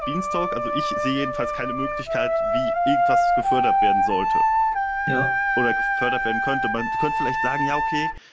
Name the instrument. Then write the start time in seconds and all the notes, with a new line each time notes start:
flute
0.00 D5
2.05 E5
2.74 F5
3.42 G5
4.09 A5
4.74 G5
6.76 A5